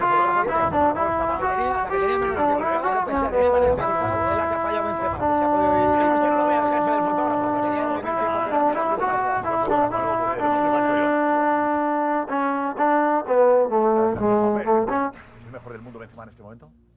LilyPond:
\new Staff \with { instrumentName = "trombone" } { \time 4/4 \tempo 4 = 127 f'4 e'8 d'8 e'4 fis'4 | g'4 d'8 e'8 fis'8 cis'8 b4 | e'2. d'4~ | d'1~ |
d'4 e'4 d'8 e'8 fis'4 | e'8 d'8 e'4 d'2~ | d'2 cis'4 d'4 | b4 a4 gis4 a8 cis'8 | }